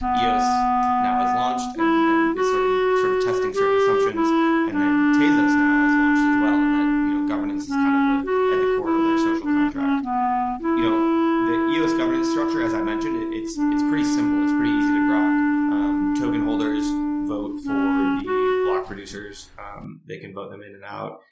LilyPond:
\new Staff \with { instrumentName = "clarinet" } { \time 4/4 \tempo 4 = 102 b2. e'4 | fis'2 g'4 e'4 | d'1~ | d'4 cis'4 fis'4 e'4 |
d'8 cis'8 b4 e'2~ | e'2. d'4~ | d'1~ | d'2 cis'4 fis'4 | }